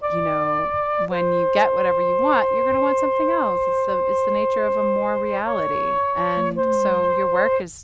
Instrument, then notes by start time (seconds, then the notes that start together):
saxophone
0.00 D5
1.10 C5
5.43 C#5
6.55 C5